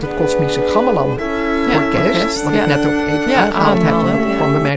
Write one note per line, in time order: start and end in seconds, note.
0.00 1.18 B3
0.00 1.19 D4
0.00 1.18 G#4
0.00 1.18 B4
1.18 2.36 C#4
1.18 2.37 E4
1.18 4.12 A4
1.18 2.35 E5
2.35 3.53 D4
2.35 3.54 D4
2.35 3.53 F#5
3.53 4.69 A3
3.53 4.69 C#4
3.53 4.69 E5
4.12 4.69 G4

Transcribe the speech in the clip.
het kosmische Gamelan Ja, orkest. wat ja. ik net ook even Ja, aangehaald heb. Want dat ja. kwam bij mij